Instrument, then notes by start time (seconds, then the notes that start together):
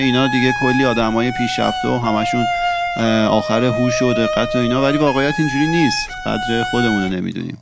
violin
0.00 G#5
1.03 F#5
2.03 F5
3.04 D#5
5.06 G#5
6.09 F#5